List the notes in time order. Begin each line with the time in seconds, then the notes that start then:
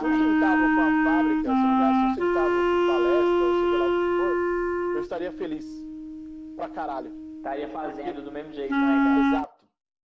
0.00 D#4
1.44 C4
2.17 F4
5.06 D#4
8.68 C#4